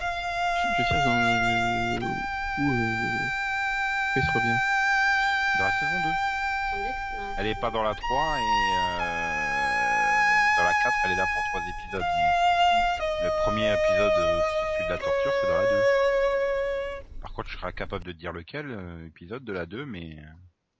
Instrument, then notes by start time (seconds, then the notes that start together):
violin
0.00 F5
2.00 G5
8.01 A#5
8.99 G#5
11.99 F5
12.99 D#5
15.00 C#5